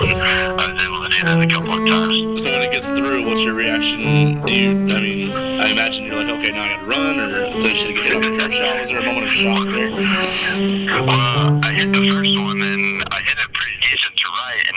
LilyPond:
\new Staff \with { instrumentName = "double bass" } { \time 4/4 \tempo 4 = 148 fis2. e4 | a2 b4 cis'4 | a4 d'4 d4 g4~ | g4 c'2 d'4 |
dis'4 cis'4 b8 a8 gis4 | a4 b4 c'4 g4 | a8 g8 fis4 g4 c4 | d4 g2. | }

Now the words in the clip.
And I was able to do that a couple of times. so when it gets through what's your reaction do you I mean I imagine you're like okay now I gotta run or did you get hit off Kershaw was there a moment of shock there Well, I hit the first one and I hit it pretty decent to right, and